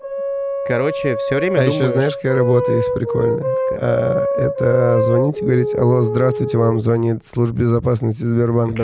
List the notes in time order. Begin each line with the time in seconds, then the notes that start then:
0.00 C#5
2.26 B4
3.03 A#4
3.41 C5
3.80 C#5
4.55 C5
5.32 G#4